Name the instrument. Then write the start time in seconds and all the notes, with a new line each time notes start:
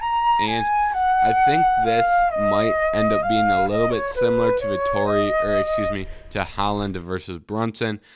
flute
0.00 A#5
0.46 G#5
0.93 F#5
1.85 F5
2.30 D#5
3.22 F5
3.70 D#5
3.90 C#5
4.15 B4
4.59 C#5
5.05 D#5